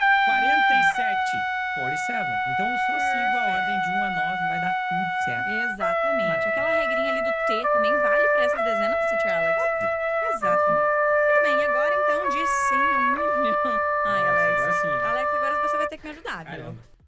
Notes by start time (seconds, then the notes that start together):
0.00 G5
0.94 F#5
5.79 E5
7.63 D5
8.56 E5
10.41 D5
12.23 C#5
13.17 D5